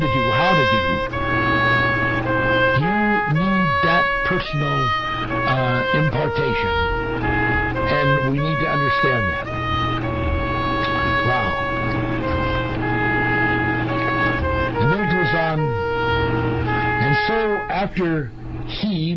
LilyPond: \new Staff \with { instrumentName = "oboe" } { \time 4/4 \tempo 4 = 108 c''2 cis''2 | c''4 gis'4 cis''2 | dis''4. cis''8 c''4 ais'4~ | ais'4 gis'4 c''4 cis''4~ |
cis''4 dis''4 cis''2~ | cis''2 c''4 gis'4~ | gis'4 cis''4 c''8 ais'8 gis'4 | ais'2 gis'2 | }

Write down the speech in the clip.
to do, how to do. You need that personal uh, impartation. And we need to understand that. Wow. And then it goes on. And so after he,